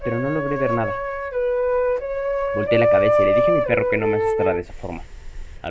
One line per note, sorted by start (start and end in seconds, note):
0.00 1.32 C#5
1.32 1.98 B4
1.99 2.66 C#5
2.66 3.65 D5
3.65 3.98 B4
3.98 4.65 A4